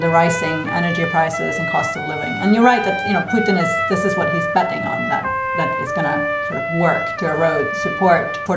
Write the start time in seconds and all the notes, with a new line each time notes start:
0.00 B4
0.65 D5
1.32 E5
1.95 F#5
2.61 G5
3.27 F#5
3.59 E5
3.91 D5
4.59 E5
5.24 C5
5.86 D5
6.51 E5
7.17 D5